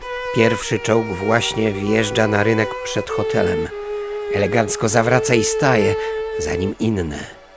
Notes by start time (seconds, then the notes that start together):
0.01 B4
0.60 A#4
1.84 B4
3.07 A4
3.69 G#4
4.90 A4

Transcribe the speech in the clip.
Pierwszy czołg właśnie wjeżdża na rynek przed hotelem. Elegancko zawraca i staje, za nim inne.